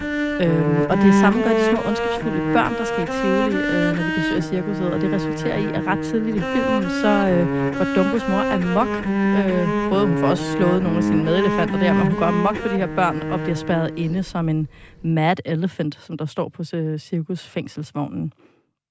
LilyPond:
\new Staff \with { instrumentName = "cello" } { \time 4/4 \tempo 4 = 136 d'4 d4 g4 a4 | ais4 dis4 ais4 c'4 | d'4 dis'4 dis2~ | dis2~ dis8 c'4 cis'8~ |
cis'8 cis4 cis'4 c'4 ais8 | gis8 g4 gis4 cis4 dis8~ | dis8 gis,4 gis4 g4 gis8~ | gis8 ais8 dis2. | }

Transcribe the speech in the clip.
Øhm, og det samme gør de små ondskabsfulde børn, der skal i Tivoli, øh, når de besøger cirkuset, og det resulterer i, at ret tidligt i filmen, så øh, går Dumbos mor amok. Øh, både hun får også slået nogle af sine medelefanter der, men hun går amok på de her børn og bliver spærret inde som en mad elephant, som der står på øh, cirkusfængselsvognen.